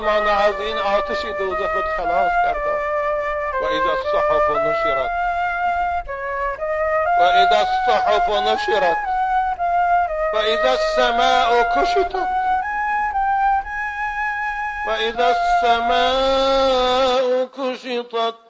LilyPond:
\new Staff \with { instrumentName = "flute" } { \time 4/4 \tempo 4 = 119 dis''4 d''2 dis''4 | f''4 d''2 c''4 | d''4 e''4 f''2 | cis''4 dis''4 f''4 fis''4 |
f''8 fis''8 gis''4 fis''4 f''4 | dis''2 f''2 | fis''4 gis''4 g''4 gis''4~ | gis''2 f''2 | }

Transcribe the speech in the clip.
ما از این آتش دوزخ خود خلاص کردان و اذا الصحف نشرت. و اذا الصحف نشرت. و اذا السماء کشتت. و اذا السماء کشتت.